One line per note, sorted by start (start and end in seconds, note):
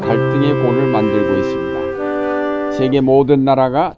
0.00 0.97 C3
0.00 1.94 E4
0.00 2.91 G4
0.00 1.94 C5
0.98 1.93 C4
1.93 2.90 B3
1.93 2.91 D4
1.93 2.94 D5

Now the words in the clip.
갈등의 골을 만들고 있습니다. 세계 모든 나라가